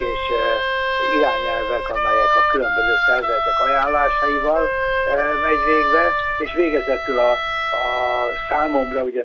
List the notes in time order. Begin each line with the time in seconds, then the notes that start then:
0.00 C5
1.94 D5
2.61 F5
3.22 E5
3.86 D5
4.54 C5
5.17 D5
6.44 E5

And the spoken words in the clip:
és irányelvek, amelyek a különböző szervezetek ajánlásaival megy végbe, és végezetül a, a számomra, ugye,